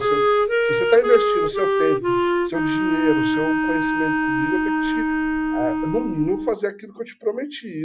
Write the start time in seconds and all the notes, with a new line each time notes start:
0.00 G#4
0.48 A#4
1.01 G#4
1.52 G4
2.00 F4
2.50 D#4